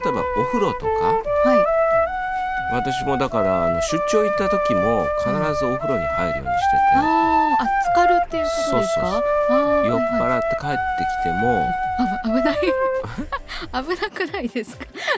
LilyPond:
\new Staff \with { instrumentName = "flute" } { \time 4/4 \tempo 4 = 147 b'2 a'4 d''4 | e''4 fis''2. | e''4. d''2~ d''8~ | d''2~ d''16 e''4. f''16~ |
f''16 g''4 a''4. g''8 f''8.~ | f''16 e''2 d''4.~ d''16~ | d''16 e''4.~ e''16 fis''2~ | fis''2 e''8. d''16 c''4 | }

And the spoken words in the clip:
例えばお風呂とかはい。私もだからあの出張行った時も必ずお風呂に入るようにしてて、あーあ浸かるっていうことですか？酔っはいはい。払って帰ってきても、あぶ危ない。危なくないですか？